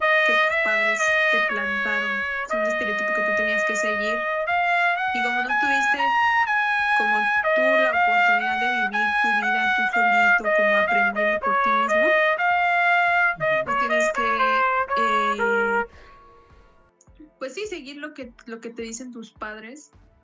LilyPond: \new Staff \with { instrumentName = "trumpet" } { \time 4/4 \tempo 4 = 121 dis''4 e''4 dis''4 cis''4~ | cis''4 dis''2.~ | dis''4 f''4 fis''4 gis''4 | ais''4 gis''2 dis''4 |
f''4 fis''4 gis''4 fis''4 | f''4 dis''4 f''8 dis''8 cis''4 | dis''4 f''2 dis''8 cis''8 | dis''8 cis''8 c''4 cis''4 ais'4 | }